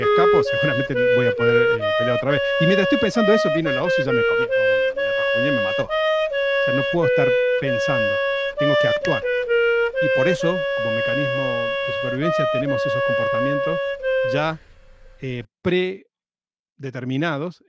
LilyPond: \new Staff \with { instrumentName = "clarinet" } { \time 4/4 \tempo 4 = 133 gis'4 cis''4 b'4 ais'4 | dis''4 cis''2 dis''4 | cis''8 c''8 ais'4 c''4 cis''4~ | cis''4 dis''4 cis''4. b'8~ |
b'4 cis''2 d''4 | cis''8 b'8 ais'4 c''4 cis''4~ | cis''2. dis''4 | cis''2. c''4 | }